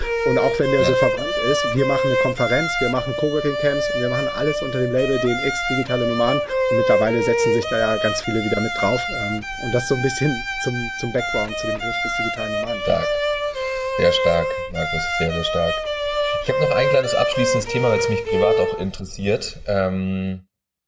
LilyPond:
\new Staff \with { instrumentName = "violin" } { \time 4/4 \tempo 4 = 102 ais'4 c''4 d''4 c''4 | f''4 d''2.~ | d''8 dis''8 f''4 d''4 c''4 | ais'4 dis''4 f''2 |
g''2. f''8 dis''8 | f''4 dis''8 d''4. c''4~ | c''4 f''4 dis''4 d''4 | c''4 d''8 c''8 ais'4 a'4 | }